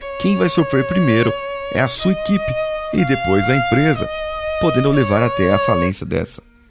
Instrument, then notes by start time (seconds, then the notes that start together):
violin
0.00 C#5
1.99 D#5
2.97 F5
3.95 D#5
4.93 C#5